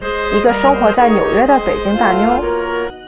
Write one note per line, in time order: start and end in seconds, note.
0.00 0.47 G#3
0.00 0.49 G#4
0.00 0.47 C5
0.00 1.91 D#5
0.47 0.95 G3
0.47 0.71 A#4
0.47 0.97 A#4
0.73 0.96 C5
0.96 1.43 D#3
0.96 1.22 G#4
0.96 1.44 C#5
1.22 1.45 G4
1.43 1.92 G#3
1.43 1.92 G#4
1.43 2.41 C5
1.92 2.40 A3
1.92 2.89 F4
1.92 2.40 F5
2.40 2.88 A#3
2.40 2.90 A#4
2.40 2.89 C#5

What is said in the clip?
一个生活在纽约的北京大妞。